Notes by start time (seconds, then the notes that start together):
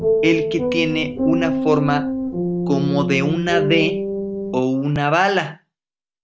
0.00 A3
0.58 B3
1.17 C4
2.32 F3
3.47 G3